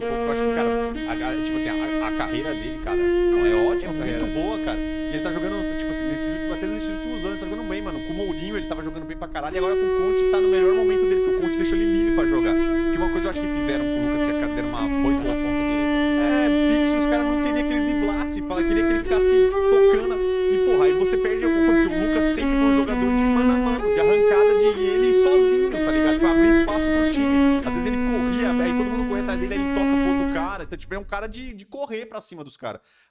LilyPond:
\new Staff \with { instrumentName = "viola" } { \time 4/4 \tempo 4 = 63 ais4 dis'2 f'4 | dis'1~ | dis'2 fis'2 | e'2 d'4. cis'8 |
d'2.~ d'8 e'8 | fis'8 g'8 fis'4. e'8 dis'8 cis'8 | b4 gis'4 fis'4 dis'8 e'8 | dis'8 cis'8 b2 cis'4 | }